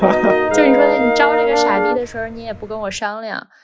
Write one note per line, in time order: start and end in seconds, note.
0.00 0.24 B3
0.00 1.49 D#4
0.00 0.50 F#4
0.00 0.50 D#5
0.24 0.48 A#3
0.49 0.97 G#3
0.49 0.99 B4
0.49 1.99 F5
0.97 1.96 A#3
0.97 1.73 A#4
1.50 1.99 D4
1.73 1.98 G#4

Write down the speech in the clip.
就是你说他，你招这个傻逼的时候，你也不跟我商量，